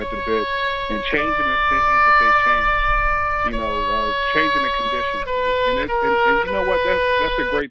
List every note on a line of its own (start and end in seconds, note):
0.00 1.17 C#5
1.17 3.51 D5
3.51 5.26 C#5
5.26 5.84 B4
5.88 6.45 A#4
6.45 7.61 B4